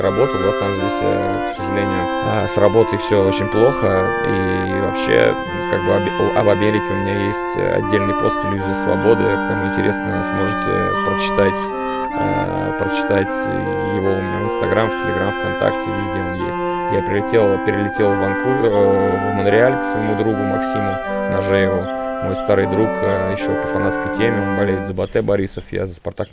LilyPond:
<<
  \new Staff \with { instrumentName = "flute" } { \time 4/4 \tempo 4 = 77 e''4 f''4 g''4 a''4~ | a''4 g''2 a''4~ | a''2. g''4~ | g''2 ais''4 a''4 |
g''2 gis''8 g''4.~ | g''4 a''4 g''2 | f''2 e''4 d''4 | e''4 d''4 c''4 b'4 | }
  \new Staff \with { instrumentName = "oboe" } { \time 4/4 c''4. b'8 c''2 | d''2 c''2~ | c''2 d''4 ais'4~ | ais'4 d''2 dis''8 f''8 |
ais'4 c''2.~ | c''2. g'4 | a'4 g'2.~ | g'4 a'4 g'8 fis'8 g'4 | }
  \new Staff \with { instrumentName = "clarinet" } { \time 4/4 g'4 f'4 e'4 f'4~ | f'2 e'4 f'4~ | f'2. d'4~ | d'2 g'4. dis'8~ |
dis'2 f'2 | e'4 f'4 e'4 d'4 | c'4 d'4 c'4 g4 | c'4. a8 d'2 | }
  \new Staff \with { instrumentName = "bassoon" } { \time 4/4 c'4 d'4 c'4 f'8 e'8 | d'8 c'8 ais4 c'4 f4~ | f4 f'4 d'4 g4~ | g4 fis4 g4 c'8 d'8 |
dis'8 d'8 c'8 ais8 gis8 ais8 c'4~ | c'4 f4 c'4 b4 | a4 b4 c'4 b4 | c'4 fis4 d4 g4 | }
>>